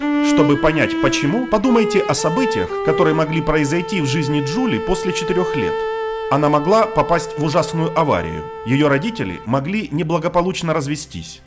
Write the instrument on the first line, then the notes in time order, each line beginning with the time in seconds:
violin
0.00 D4
0.53 E4
1.64 G#4
2.16 A4
2.69 G4
3.25 A4